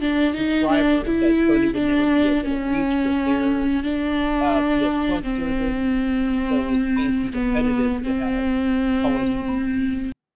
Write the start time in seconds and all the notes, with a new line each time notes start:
0.00 D4
0.33 D#4
0.68 D4
1.06 E4
1.74 D4
2.44 C#4
3.83 D4
5.23 C4
7.33 B3
8.03 C4